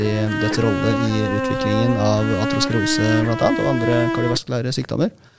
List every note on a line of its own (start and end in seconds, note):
0.03 0.27 E4
0.27 0.54 D#4
0.55 1.09 C#4
1.09 2.17 C4
2.17 2.70 C#4
2.70 3.25 D#4
3.26 4.35 E4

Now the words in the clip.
i dets rolle i utviklingen av aterosklerose bl.a. og andre kardiovaskulære sykdommer.